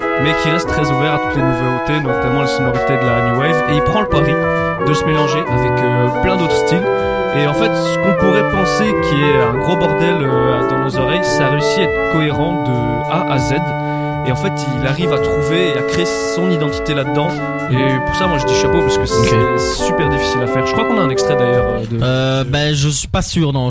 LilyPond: <<
  \new Staff \with { instrumentName = "trumpet" } { \time 4/4 \tempo 4 = 88 e''4 fis''4 gis''4 fis''4 | e''4 d''8 cis''8 d''4 cis''4 | b'4 fis''4 g''4. e''8 | d''4 c''4 b'4 a'4 |
d''4 e''4 fis''2~ | fis''2 e''2~ | e''4 fis''8 e''8 d''4 b'4 | c''4 d''4 e''4 d''4 | }
  \new Staff \with { instrumentName = "horn" } { \time 4/4 b'2. cis''4~ | cis''4 b'2 ais'4 | fis'4 b'2 c''4~ | c''8 b'4 a'8 g'4 e'4 |
fis'4 a'2.~ | a'1~ | a'2. g'4 | fis'4 g'2. | }
  \new Staff \with { instrumentName = "trombone" } { \time 4/4 gis'4 fis'4 e'4 cis'4 | fis'2 g'8 e'8 cis'8 d'16 e'16 | d'2 e'2 | a'8 fis'8 g'8 a'8 d'4 cis'4 |
d'4. cis'8 d'2~ | d'2 cis'2~ | cis'4 d'8 cis'8 d'2 | c'4 d'4 c'4 b4 | }
  \new Staff \with { instrumentName = "tuba" } { \time 4/4 e'4 dis'4 e'4 ais4~ | ais4 b4 e4 fis4 | b,4 b8 a8 g8 fis8 e4 | d4 e8 fis8 g4 a8 g8 |
fis8 d8 a4 d2~ | d2 a2~ | a4 d4 fis4 g4 | a4 b4 c'4 g4 | }
>>